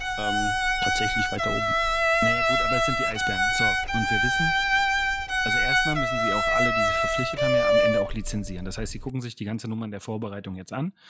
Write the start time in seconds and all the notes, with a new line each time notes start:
0.00 F#5
1.37 E5
3.14 F#5
3.88 G5
5.27 F#5
5.95 E5
7.37 D5